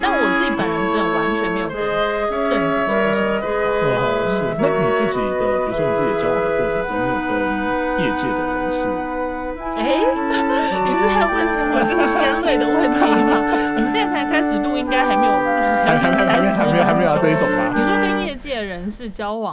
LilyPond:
<<
  \new Staff \with { instrumentName = "flute" } { \time 4/4 \tempo 4 = 105 cis''2. dis''4 | e''4. dis''4. e''4~ | e''4 dis''4 e''2 | fis''1~ |
fis''8. gis''4 a''2 g''16~ | g''4.~ g''16 fis''2~ fis''16~ | fis''2 g''4 f''4 | e''4 d''4 c''4 ais'4 | }
  \new Staff \with { instrumentName = "oboe" } { \time 4/4 gis'4 cis''2 c''4 | cis''2 b'2 | cis''4 b'2.~ | b'1~ |
b'4.~ b'16 a'4 d''4~ d''16~ | d''8. cis''4 a'2~ a'16~ | a'2 g'2~ | g'2 a'4 g'4 | }
  \new Staff \with { instrumentName = "clarinet" } { \time 4/4 e'2. gis'4~ | gis'4 ais'4 gis'2 | fis'2 gis'2 | dis'1~ |
dis'8. e'2 fis'4 e'16~ | e'16 d'8 e'4 d'2~ d'16~ | d'1 | c'4 b4 a8 d'4. | }
  \new Staff \with { instrumentName = "bassoon" } { \time 4/4 cis'4 a2 gis4 | cis'4 g4 gis2 | ais4 b4 e2 | b1~ |
b8. e'8 dis'8 cis'4 fis8 g8 a16~ | a4.~ a16 d2~ d16~ | d4 d'4 b2 | c'4 g4 fis4 g4 | }
>>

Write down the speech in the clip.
但我自己本人是真的完全没有跟摄影记者有什么火花。哦，是。嗯、那你自己的，比如说你自己的交往的过程中，你有跟业界的人士？哎、欸，你是在问什么？就是尖锐的问题吗？我们现在才开始录，应该还没有，还还还还没还没还没，还没有这一种吗？你说跟业界人士交往？